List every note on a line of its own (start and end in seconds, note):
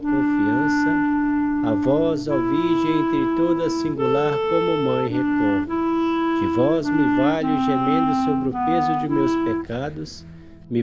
0.00 2.26 D4
2.26 3.96 E4
3.96 5.09 A4
5.09 5.66 D4
5.66 6.80 E4
6.80 7.36 D4
7.39 8.50 C4
8.50 9.06 B3
9.06 9.63 E4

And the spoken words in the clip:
confiança, a vós, ó Virgem, entre todas singular como mãe recorro. De vós me valho gemendo sobre o peso de meus pecados, me